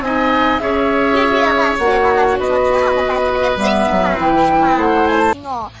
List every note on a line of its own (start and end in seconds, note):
0.00 0.59 C4
0.00 0.59 D#4
0.00 0.61 D#5
0.00 0.58 G#5
0.58 1.78 C#4
0.58 1.78 G#4
0.58 2.39 C#5
0.58 1.76 E5
1.77 2.38 A#3
1.77 3.57 F#4
1.77 2.37 F#5
2.38 3.56 B3
2.38 4.76 B4
2.38 3.58 D#5
3.56 3.86 G3
3.56 4.15 B3
3.56 4.18 E5
3.90 4.18 F#3
4.15 4.77 E3
4.15 5.33 E4
4.15 4.79 G5
4.77 5.33 A3
4.77 5.33 C5
4.77 5.06 F#5
5.06 5.20 G#5
5.20 5.33 A5